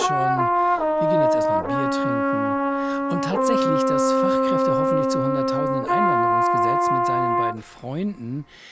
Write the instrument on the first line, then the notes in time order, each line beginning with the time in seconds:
trombone
0.00 F#4
0.38 F4
0.79 D#4
1.64 C#4
3.35 C4
5.87 F4